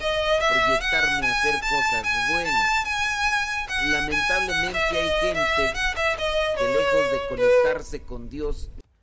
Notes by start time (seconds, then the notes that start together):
0.00 D#5
0.40 E5
0.80 F#5
1.21 G#5
1.62 A5
2.03 G#5
2.45 A5
2.84 G#5
3.68 F#5
4.11 G#5
4.48 F#5
4.74 E5
4.92 D#5
5.34 E5
5.74 F#5
5.96 E5
6.18 D#5
6.56 C#5
7.37 B4